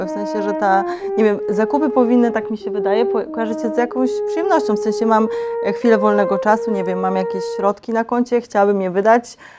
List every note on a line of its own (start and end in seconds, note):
0.01 0.65 D#4
0.65 0.97 F4
0.99 1.27 G4
1.27 2.56 G#4
2.60 3.23 G4
3.23 3.88 D#4
3.88 5.17 G#4
5.17 5.81 A#4
5.81 6.45 C5
6.45 7.74 A#4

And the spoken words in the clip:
W sensie, że ta, nie wiem, zakupy powinny, tak mi się wydaje, kojarzyć się z jakąś przyjemnością. W sensie mam e, chwilę wolnego czasu, nie wiem, mam jakieś środki na koncie, chciałabym je wydać.